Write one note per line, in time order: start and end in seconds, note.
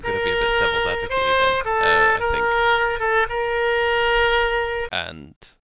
0.03 1.09 A#4
1.09 1.64 C5
1.65 2.19 A4
2.19 2.99 A#4
2.99 3.26 A4
3.29 4.89 A#4